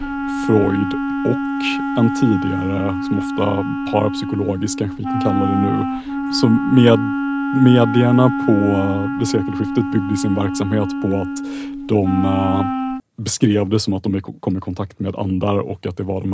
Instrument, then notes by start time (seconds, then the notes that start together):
clarinet
0.00 C#4
5.01 C4
6.04 C#4
12.01 C4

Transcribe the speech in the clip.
Freud och en tidigare, som ofta parapsykologisk kanske vi kan kalla det nu. Så med, medierna på eh, vid sekelskiftet byggde sin verksamhet på att de eh, beskrev det som att de kom i kontakt med andar och att det var de